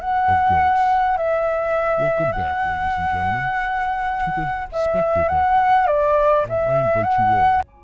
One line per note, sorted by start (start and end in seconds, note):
0.00 1.17 F#5
1.17 2.32 E5
2.32 4.67 F#5
4.72 5.28 E5
5.28 5.87 F#5
5.87 6.45 D5
6.48 7.03 E5
7.03 7.61 F#5